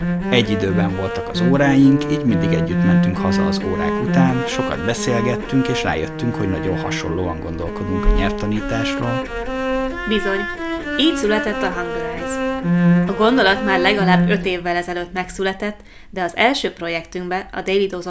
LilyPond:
\new Staff \with { instrumentName = "cello" } { \time 4/4 \tempo 4 = 133 f8 g8 a8 f8 ais4 f8 dis8 | d4 e4 f4 g4 | gis4 f8 ais8 c'8 ais8 gis4 | ais4 dis2.~ |
dis4 gis2 cis'4 | c'8 ais8 c'4 f'4. e'8 | d'8 cis'8 d'8 c'8 ais4 c'4 | f4 ais4 c'4 f4 | }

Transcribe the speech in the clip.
Egy időben voltak az óráink, így mindig együtt mentünk haza az órák után, sokat beszélgettünk, és rájöttünk, hogy nagyon hasonlóan gondolkodunk a nyelvtanításról. Bizony. Így született a Hunger Eyes. A gondolat már legalább öt évvel ezelőtt megszületett, de az első projektünkbe, a Daily Dose